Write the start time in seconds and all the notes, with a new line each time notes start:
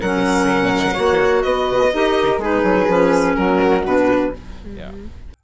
0.00 F#3 C#4 A#4 F#5
0.93 A#3 F#4 C#5
1.42 B3 B4 D#5
1.93 D#4 G4 A#4
2.38 G#3 D#4 G#4
2.44 B4
2.63 F#3
2.88 F3 C#4
3.35 F#3 F#4 A#4
3.84 B2 D4 B4